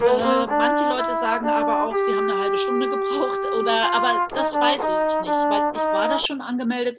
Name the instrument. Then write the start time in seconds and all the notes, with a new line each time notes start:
trombone
0.00 B3
0.23 C4
0.49 D4
0.96 E4
1.42 D4
1.90 G4
3.81 F4
4.35 D#4
4.53 D4
4.82 D#4
5.26 D4
5.74 D#4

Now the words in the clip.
Äh, manche Leute sagen aber auch, sie haben eine halbe Stunde gebraucht oder, aber das weiß ich nicht, weil ich war da schon angemeldet.